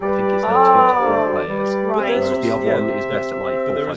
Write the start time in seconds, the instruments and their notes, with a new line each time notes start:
0.00 bassoon G3, horn G4 B4, trumpet D5
0.46 bassoon F#3, horn A4
0.73 horn B4
0.96 bassoon D3, horn G4 C5
1.25 horn F#4
1.46 bassoon G3, horn G4 B4
1.95 bassoon C3, horn C5, trumpet E5
3.44 bassoon C4